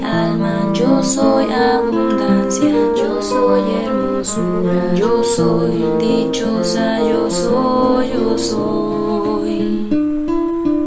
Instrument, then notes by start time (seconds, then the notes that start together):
bassoon
0.00 G#3
0.37 G3
1.14 G#3
1.54 A#3
1.94 C4
2.71 A#3
3.07 G#3
3.45 G3
3.84 C4
4.26 G#3
4.62 F3
5.00 A#3
5.38 A#2
5.78 D#3
6.53 F3
6.95 D#3
7.29 F3
7.72 D#2
8.07 A#2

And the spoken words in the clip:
alma, yo soy abundancia, yo soy hermosura, yo soy dichosa, yo soy, yo soy.